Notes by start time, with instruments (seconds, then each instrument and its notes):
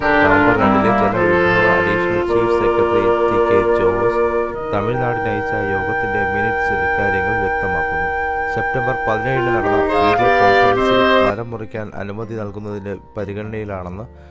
0.00 bassoon D3, clarinet D4, oboe G4, flute A#4
0.29 oboe F4
0.56 bassoon G3, clarinet C4, oboe E4
0.85 clarinet A#3
1.11 bassoon F3, clarinet F4, oboe A4, flute C5
2.27 bassoon A#3, oboe A#4, flute D5
4.53 bassoon D#3, clarinet D#4, flute D#5
4.93 flute G5
9.33 clarinet F4
9.60 bassoon D#4, clarinet G4
9.88 clarinet G#4, oboe C5, flute F5
10.17 bassoon B3, clarinet G4, oboe D5
10.74 bassoon C4, oboe C5, flute D#5